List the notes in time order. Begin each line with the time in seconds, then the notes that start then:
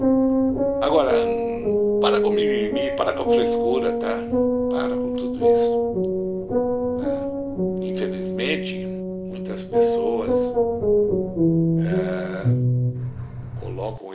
0.00 C4
0.56 C#4
1.08 A#3
1.63 G#3
2.71 C#4
3.24 A#3
4.30 B3
5.40 A#3
5.94 F#3
6.50 B3
7.02 C#4
7.56 F#3
9.72 A#3
10.27 B3
10.53 A#3
10.81 G#3
11.09 F#3
11.35 E3
11.89 F#3
12.43 B2